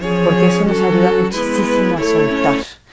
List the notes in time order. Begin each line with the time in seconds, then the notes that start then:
0.00 F3 C#4 G#4 C#5
0.65 F#3 F#4 A4
1.30 G#3 B3 E4 B4
1.97 A3 C#5
2.28 C#4